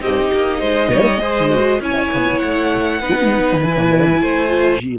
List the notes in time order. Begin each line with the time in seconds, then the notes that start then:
0.00 C4 D#4 G4 D#5
0.33 A#3
0.59 G#3 C5
0.90 G3 C#5
1.20 G#3 G#4 C5
1.49 F#4
1.79 C#4 E4 C#5 G#5
2.11 B3
2.38 A3 F#5
3.00 B3 D#4 B4
3.61 E3 E4 G#5
4.21 A3 C5
4.48 F4